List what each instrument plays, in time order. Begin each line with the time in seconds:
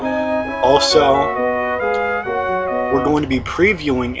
0.00 tuba C4, trombone D#4, horn D#5, trumpet G#5
0.45 tuba C#4, trombone E4, horn C#5
0.89 tuba A#3, trombone F#4, trumpet F#5
1.13 trumpet E5
1.34 tuba B3, horn B4, trumpet D#5
1.79 tuba G#3, trombone G#4, trumpet F5
2.23 tuba A#3, trombone F#4, horn C#5, trumpet F#5
2.47 tuba F#3
2.66 tuba B3, trumpet D#5
2.89 horn B4